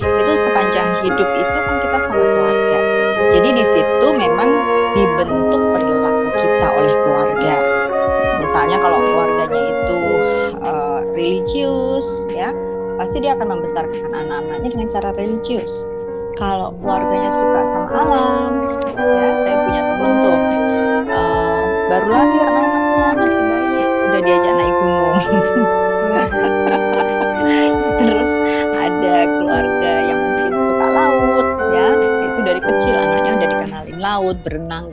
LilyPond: <<
  \new Staff \with { instrumentName = "trumpet" } { \time 4/4 \tempo 4 = 57 dis''4 f''4 dis''2 | cis''4 dis''2 f''8 dis''8 | cis''4 f''4 fis''2~ | fis''1~ |
fis''2 g''2 | a''4 ais''8 a''8 g''4 a''4~ | a''4 g''4 fis''2 | g''4 e''4 fis''4 g''4 | }
  \new Staff \with { instrumentName = "horn" } { \time 4/4 c''4 cis''2 c''4 | ais'4 gis'8 ais'8 c''4 cis''4 | gis'4 cis''8 b'8 ais'2~ | ais'1 |
b'4 cis''4 d''4 c''8 ais'8 | a'4 d''4. c''4. | d''4 ais'4 a'2 | g'2 a'4 b'4 | }
  \new Staff \with { instrumentName = "trombone" } { \time 4/4 gis'2 ais'4 gis'4 | f'4 dis'4 gis'4. fis'8 | f'8 dis'8 cis'2.~ | cis'1 |
d'4 cis'4 b8 d'8 dis'4 | e'4 f'4 g'4 f'4 | a'4 d'2.~ | d'4 c'2 d'4 | }
  \new Staff \with { instrumentName = "tuba" } { \time 4/4 gis4 cis'4 g4 gis4 | ais4 c'4 gis4 cis'4~ | cis'8 b8 ais8 gis8 fis2~ | fis1 |
b4 ais4 b4 c'4 | cis'4 d'4 e'4 f'4 | fis4 g4 d'2 | b4 c'4 a4 g4 | }
>>